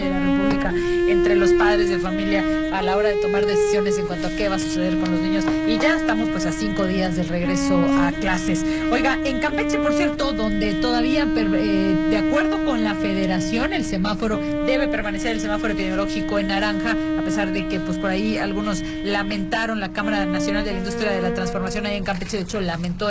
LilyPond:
\new Staff \with { instrumentName = "viola" } { \time 4/4 \tempo 4 = 87 cis'4 f'2 dis'4 | gis'2 dis'2~ | dis'2~ dis'8. cis'4 dis'16~ | dis'4.~ dis'16 d'4 dis'4~ dis'16~ |
dis'1~ | dis'8. d'4 dis'2~ dis'16~ | dis'1~ | dis'4 d'4 ais2 | }